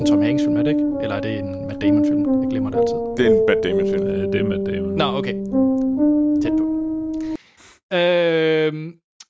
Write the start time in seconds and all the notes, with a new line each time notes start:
0.00 D4
0.90 C#4
1.82 D4
2.24 C4
2.73 A#3
3.22 A3
3.68 G3
5.51 C4
5.97 D4
6.43 D#4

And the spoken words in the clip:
en Tom Hanks film, er det ikke? Eller er det en Matt Damon film? Jeg glemmer det altid. Det er en Matt Damon film. Øh, det er Matt Damon. Nå, okay. Tæt på. Øh,